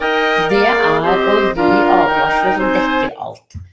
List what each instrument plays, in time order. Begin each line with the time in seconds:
0.00 bassoon D#4, clarinet A#4, oboe D#5, flute G5
0.49 bassoon A#3, oboe D5, flute F5
0.76 clarinet G#4
1.02 bassoon C4, clarinet G4, oboe C5, flute D#5
1.55 bassoon D4, clarinet F4, oboe A#4, flute F5
2.06 bassoon D#4, clarinet D#4, flute G5
2.58 bassoon C4, oboe C5, flute G#5